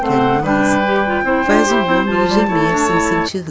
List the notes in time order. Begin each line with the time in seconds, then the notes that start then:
0.00 A3 C4 C5 F#5
0.42 G3 D4 B4 G5
0.85 G4
1.05 F4
1.23 C4 E4 C5
1.46 D4 F4
1.65 E4 G4
1.84 C4 E4
2.06 F3 F4 A5
2.28 G3
2.47 A3 E4 C#5
2.69 D4
2.88 E4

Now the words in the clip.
carinhosa faz um homem gemer sem sentir